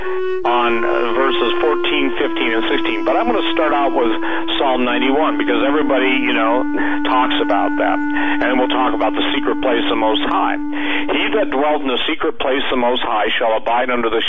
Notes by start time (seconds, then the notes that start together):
0.00 F#4
0.41 F4
2.19 E4
4.86 D4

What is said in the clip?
on uh, verses 14, 15, and 16. But I'm going to start out with Psalm 91 because everybody, you know, talks about that. And we'll talk about the secret place of the Most High. He that dwelt in the secret place of the Most High shall abide under the